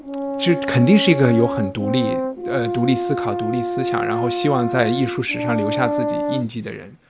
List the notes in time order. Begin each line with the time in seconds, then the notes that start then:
0.00 C#4
1.76 C4
2.36 F4
5.28 D4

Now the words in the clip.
其实肯定是一个有很独立呃独立思考、独立思想，然后希望在艺术史上留下自己印记的人。